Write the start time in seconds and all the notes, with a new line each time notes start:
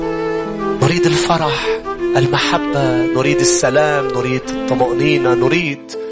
0.01 A4
0.58 G4
0.79 F4
1.41 A#4
1.61 A4
1.84 G4
1.98 F4
2.40 D4
2.79 E4
3.23 F4
3.61 G4
4.43 C4
4.84 F4